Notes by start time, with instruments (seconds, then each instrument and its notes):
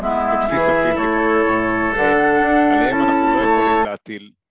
0.00 bassoon G#3, clarinet B3, oboe E4, flute E5
0.48 bassoon E3, clarinet E4, oboe G#4
0.94 bassoon A3, oboe A4, flute C#5
1.45 bassoon A2
1.95 bassoon D3, clarinet D4, flute F#5
2.41 bassoon D4
2.89 bassoon C#4, clarinet E4, flute A5
3.39 bassoon A3, oboe C#5